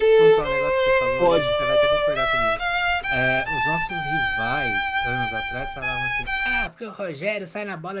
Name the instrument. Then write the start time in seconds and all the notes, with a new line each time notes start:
violin
0.00 A4
0.43 C5
1.29 D5
2.15 E5
2.59 F5
3.03 G5
3.45 A5
3.88 G5
5.81 G#5
6.26 G5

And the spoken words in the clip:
pontuar um negócio que você falou? Pode. Você vai até concordar comigo. É, os nossos rivais, anos atrás, falavam assim: ah, porque o Rogério sai na bola